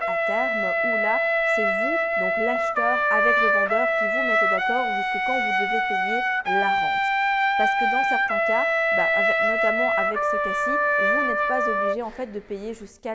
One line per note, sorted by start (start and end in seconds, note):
0.00 2.75 E5
2.75 3.67 D5
3.69 4.57 E5
4.57 6.42 F#5
6.44 8.29 G5
8.29 10.13 E5
10.15 11.99 D5